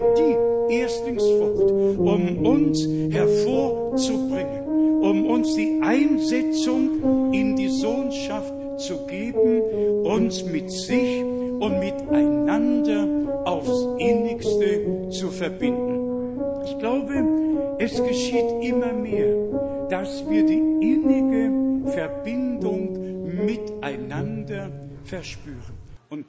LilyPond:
\new Staff \with { instrumentName = "tuba" } { \time 4/4 \tempo 4 = 77 ais4. gis8 g8 f8 dis4 | gis8 ais8 c'8 cis'8 dis'2~ | dis'4 c'4 cis'2 | a8 gis8 fis4 b4 cis'8 d'8~ |
d'4 cis'8 b8 ais8 gis8 fis4 | b4 cis'4 dis'8 cis'8 b8 ais8 | b8 gis8 cis'4 dis'4 c'4 | cis'4 fis4 gis4 cis4 | }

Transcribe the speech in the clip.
die Erstlingsfrucht, um uns hervorzubringen, um uns die Einsetzung in die Sohnschaft zu geben, uns mit sich und miteinander aufs innigste zu verbinden. Ich glaube, es geschieht immer mehr, dass wir die innige Verbindung miteinander verspüren. Und